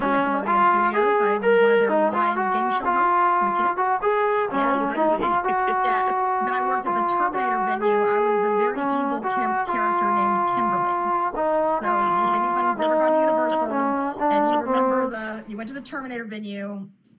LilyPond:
\new Staff \with { instrumentName = "trombone" } { \time 4/4 \tempo 4 = 127 cis'4 f'4 gis'4 ais'4 | dis'8 f'8 fis'4 f'2 | fis'8 gis'4 cis'4 dis'8 f'8 fis'8~ | fis'2~ fis'8 f'4 fis'8~ |
fis'8 gis'2 cis'4 fis'8~ | fis'8 f'2.~ f'8 | dis'4 f'2 dis'4~ | dis'4 cis'4 d'4 c'4 | }